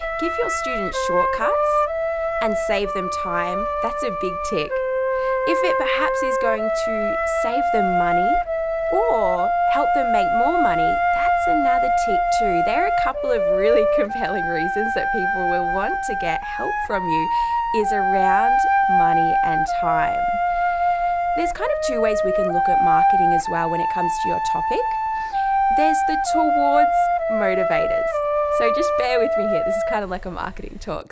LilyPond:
\new Staff \with { instrumentName = "flute" } { \time 4/4 \tempo 4 = 64 e''4 c''8 d''8 e''4 d''4~ | d''4 c''2 e''4 | f''4 e''4 f''2~ | f''2 d''4 g''4~ |
g''4. gis''8 ais''4 g''4~ | g''4 f''2 dis''4 | g''4 a''2 g''4 | f''4 e''4 d''4 e''4 | }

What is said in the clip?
give your students shortcuts and save them time, that's a big tick. If it perhaps is going to save them money or help them make more money, that's another tick too. There are a couple of really compelling reasons that people will want to get help from you is around money and time. There's kind of two ways we can look at marketing as well when it comes to your topic. There's the towards motivators. So just bear with me here. This is kind of like a marketing talk.